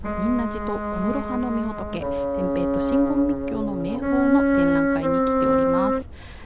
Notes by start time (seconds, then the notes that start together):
0.03 G#3
2.00 C#3
4.00 C#4
5.01 C4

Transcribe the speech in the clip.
仁和寺とお室派の御仏天平と真言密教の名宝の展覧会に来ております。